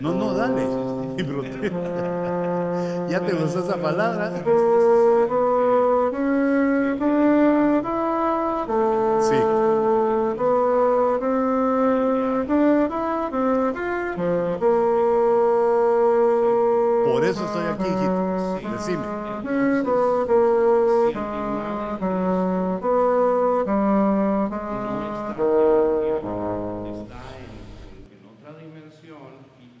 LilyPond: \new Staff \with { instrumentName = "bassoon" } { \time 4/4 \tempo 4 = 71 c2 f2~ | f4~ f16 ais4 b4 cis'8.~ | cis'16 d'4 e'4 a4.~ a16~ | a16 b4 c'4. d'8 e'8 c'16~ |
c'16 f'8 f8 ais2~ ais8.~ | ais8 gis8 fis4 gis4 cis'8 b8 | ais4 gis4 fis4 b4 | g4 gis4 dis4 gis,4 | }